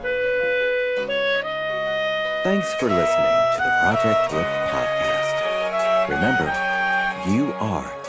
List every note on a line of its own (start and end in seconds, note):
0.03 1.08 B4
1.08 1.42 C#5
1.42 2.85 D#5
2.88 3.58 E5
3.58 3.93 F#5
3.93 4.28 E5
4.31 5.71 D#5
5.71 6.06 E5
6.09 6.44 F#5
6.44 7.12 G5